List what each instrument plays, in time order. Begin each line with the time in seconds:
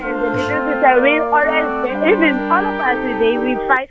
0.00 bassoon A3, clarinet D4, oboe F4, flute C5
0.48 clarinet C4
0.95 clarinet A#3, bassoon A#3, flute D5
1.41 bassoon A3, clarinet C4, oboe F#4
1.87 bassoon G3, clarinet D4, oboe G4, flute C5
2.36 flute A#4
2.82 bassoon C3, clarinet D#4, flute A4
3.31 bassoon D3, flute G4
3.51 bassoon D#3